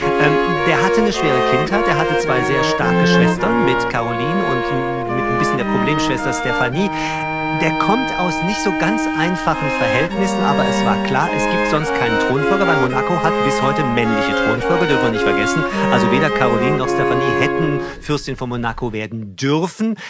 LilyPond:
<<
  \new Staff \with { instrumentName = "oboe" } { \time 4/4 \tempo 4 = 107 cis''2 dis''4 cis''8 c''8 | cis''4 c''4 ais'4 cis''4~ | cis''4 d''4 dis''4 f''4 | g''1~ |
g''4 gis''4 ais''2 | gis''4 fis''4 f''4 dis''4~ | dis''4 f''4 fis''4 f''4 | dis''2 cis''2 | }
  \new Staff \with { instrumentName = "violin" } { \time 4/4 gis'4 ais'4 c''4 ais'4~ | ais'4 a'4 f'4 ais'4~ | ais'1~ | ais'1~ |
ais'4 c''4 cis''2 | c''4 ais'4 gis'8 ais'8 c''4~ | c''4 cis''8 c''8 ais'4 gis'8 cis''8~ | cis''4 c''4 gis'2 | }
  \new Staff \with { instrumentName = "saxophone" } { \time 4/4 f'2 fis'4 f'4 | fis'8 dis'8 c'8 cis'16 dis'16 cis'4 f'4~ | f'2 dis'4. d'8 | dis'1~ |
dis'2 ais2 | dis'4 cis'8 dis'8 f'8 g'8 gis'4~ | gis'2 cis'8 dis'8 f'4 | ais'4 gis'8 fis'8 f'2 | }
  \new Staff \with { instrumentName = "cello" } { \time 4/4 cis'4 ais4 a4 ais4 | dis4 f4 ais,4 ais4~ | ais4 gis4 g8 dis8 ais4 | dis2. dis'4~ |
dis'4 c'4 g2 | gis4 ais8 c'8 cis'4 gis4~ | gis4 cis'4 ais8 c'8 cis'4 | g4 gis4 cis2 | }
>>